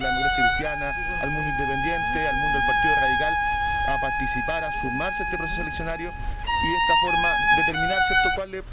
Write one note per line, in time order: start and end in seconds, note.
0.00 0.63 F#5
0.63 6.44 G#5
6.46 7.07 A#5
7.07 7.71 G#5
7.73 8.38 F#5